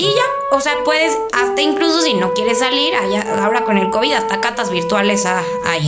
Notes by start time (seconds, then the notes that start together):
0.00 C#5
0.67 B4
0.99 A4
1.31 G4
1.96 B4
3.22 A4
4.53 B4